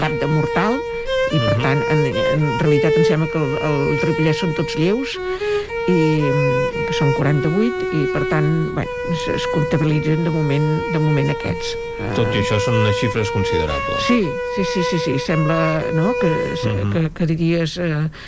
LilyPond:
\new Staff \with { instrumentName = "violin" } { \time 4/4 \tempo 4 = 114 ais'2 c''8 d''8 ais'4 | c''8 ais'8 a'4 ais'2~ | ais'4.~ ais'16 fis'8 gis'8 ais'4 b'16~ | b'8. ais'4 fis'2~ fis'16~ |
fis'8. b'2 ais'4~ ais'16~ | ais'2. b'4~ | b'4 ais'4 cis''4 b'4~ | b'4 cis''4 b'2 | }